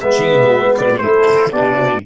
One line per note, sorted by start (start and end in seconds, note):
0.00 1.01 G#3
0.00 1.02 B3
0.00 1.01 B4
0.00 0.75 E5
0.77 0.98 D5
0.98 1.52 A3
0.98 1.52 E4
0.98 1.51 A4
0.98 1.48 C5
1.51 1.99 B3
1.51 1.99 D4
1.51 1.75 G4
1.51 1.99 D5
1.75 1.99 F#4